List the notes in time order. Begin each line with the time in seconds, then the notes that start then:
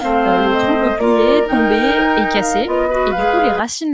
0.00 A3 C4 C5 F5
0.52 D#5
0.97 A#3 F4 A#4 D5
1.44 D#3 D#4 G5
1.93 D#4
2.40 F5
2.65 B3 F4 D#5
2.89 F#4 B4
3.11 G#3 G#4 F5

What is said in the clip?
le tronc peut plier, tomber et casser. Et du coup, les racines